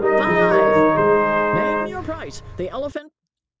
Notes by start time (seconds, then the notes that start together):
0.00 G3 D#4 A#4 D#5
0.26 F3 G#4
0.49 G3 A#4 C#5
0.72 D#3
0.94 G#3 G#4 C5